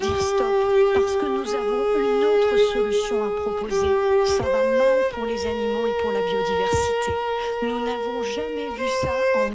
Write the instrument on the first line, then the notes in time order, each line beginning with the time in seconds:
violin
0.00 G4
1.45 G#4
3.69 G4
4.42 C5
5.12 A#4
8.77 C5